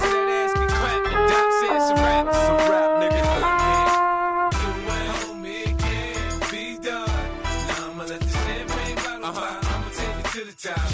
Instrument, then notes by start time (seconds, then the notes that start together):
trombone
0.00 G4
1.13 G#4
1.70 D4
2.25 D#4
3.42 F4
4.54 E4